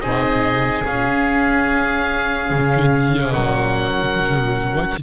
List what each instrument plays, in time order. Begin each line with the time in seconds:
0.00 double bass C4, viola D#4, oboe G#4 D#5
0.83 viola C#4, double bass C#4, oboe F5
2.49 double bass C#3
3.32 double bass F#3, oboe A#4 F#5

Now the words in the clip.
toi, à te jouer un petit peu. Et puis elle dit euh, Écoute, je, vois qui